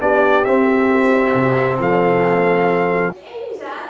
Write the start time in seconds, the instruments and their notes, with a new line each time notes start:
0.00 tuba B3, trombone D4, horn G4, trumpet D5
0.44 tuba C4, trombone C4, trumpet E5
1.34 tuba C3
1.79 tuba F3, horn A4, trumpet F5